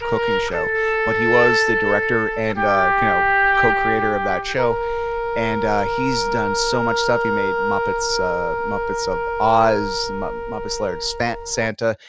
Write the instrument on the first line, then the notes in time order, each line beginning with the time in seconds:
oboe
0.00 A#4
0.52 A4
2.55 G4
4.57 A#4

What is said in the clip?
cooking show, but he was the director and uh you know co-creator of that show and uh, he's done so much stuff. He made Muppets, uh, Muppets of Oz, Mu- Muppets Letters to Santa.